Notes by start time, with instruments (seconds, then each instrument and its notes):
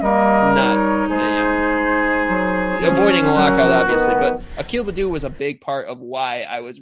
0.00 bassoon G3, clarinet A#3, oboe A#4, flute D#5
0.56 clarinet D#4, flute C#5
1.09 bassoon G#3, oboe G#4, flute C5
2.28 bassoon F#3
2.79 bassoon F3, clarinet C#4, flute C#5
3.34 bassoon F#3, oboe F#4, flute A#4
3.61 bassoon F3
3.86 bassoon D#3, clarinet B3, flute B4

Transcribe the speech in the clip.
not you know avoiding a lockout, obviously, but Akil Baddoo was a big part of why I was